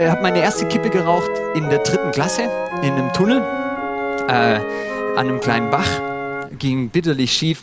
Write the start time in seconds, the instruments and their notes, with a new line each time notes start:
0.00 tuba B3, trombone B4, horn D#5, trumpet F#5
0.27 trombone A4
0.53 tuba E3, trombone G#4, horn B4, trumpet E5
1.07 tuba G#3, trombone E4
1.61 tuba A3, trombone D#4, horn C#5, trumpet F#5
1.89 trombone C#4
2.16 tuba F#3, trombone D#4, horn C5, trumpet G#5
2.70 tuba F3, trombone F4, horn C#5
3.24 tuba A#3, trombone C#4, trumpet F#5
3.50 tuba C4
3.76 tuba C#4, horn G#4, trumpet F5
4.32 tuba G#3, trumpet D#5
4.60 horn A#4
4.86 trombone C4, horn G#4
5.42 tuba C#3, trombone C#4, trumpet F5